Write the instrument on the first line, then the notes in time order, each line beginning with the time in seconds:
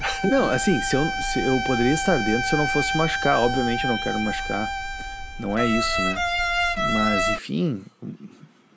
violin
0.00 G5
5.56 E5
6.16 F5
6.76 E5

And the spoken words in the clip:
Não, assim, se eu, se eu poderia estar dentro se eu não fosse machucar. Obviamente eu não quero machucar. Não é isso, né? Mas, enfim.